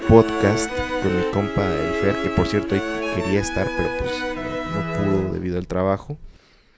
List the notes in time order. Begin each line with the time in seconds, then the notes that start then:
0.00 E4 C#5 F#5
0.07 A3
0.68 B3 D#4 B4
1.04 C4 A4
1.31 C#4 G#4 E5
1.37 E4
2.67 A3 C#5 F#5
3.01 G#5
3.19 A5
3.34 B3 B4 G#5
4.03 D#4 F#5
4.36 E5
4.67 E3 G#4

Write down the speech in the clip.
podcast con mi compa El Fer, que por cierto quería estar, pero pues no, no pudo debido al trabajo.